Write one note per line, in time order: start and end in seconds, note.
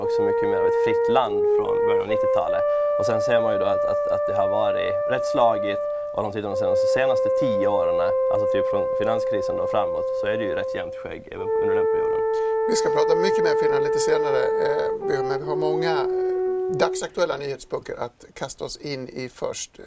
0.00 1.22 A#4
1.25 1.65 G#4
1.65 2.05 A#4
2.07 2.45 C5
2.45 6.50 D5
6.50 11.36 C5
11.36 15.00 A4
15.00 15.41 G4
15.42 17.05 F#4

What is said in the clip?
också mycket mer av ett fritt land från början av 90-talet. Och sen ser man ju då att, att, att det har varit rätt slagigt och om de senaste, senaste tio åren, alltså typ från finanskrisen då framåt, så är det ju rätt jämnt skägg även under den perioden. Vi ska prata mycket mer Finland lite senare, eh, men vi har många dagsaktuella nyhetsböcker att kasta oss in i först.